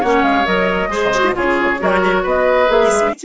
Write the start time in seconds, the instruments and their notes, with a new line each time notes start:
0.00 bassoon A#3, clarinet C#4, oboe C#5, flute F#5
0.22 bassoon G#3, flute F5
0.45 bassoon F#3, clarinet A#4, flute D#5
0.87 bassoon G#3, clarinet G#4, oboe C5
1.14 clarinet F#4
1.32 bassoon C#3, clarinet F4, oboe G#4, flute C#5
1.79 bassoon F#3, clarinet F#4, oboe A#4
2.22 bassoon B3, oboe B4, flute D#5
2.67 bassoon A#3, clarinet G#4, flute E5
2.90 bassoon G#3